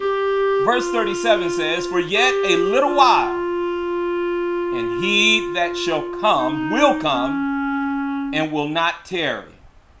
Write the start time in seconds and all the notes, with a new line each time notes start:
0.00 G4
0.70 F4
2.12 G4
2.84 F4
6.35 D#4
7.07 C#4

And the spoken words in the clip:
Verse 37 says, For yet a little while, and he that shall come will come and will not tarry.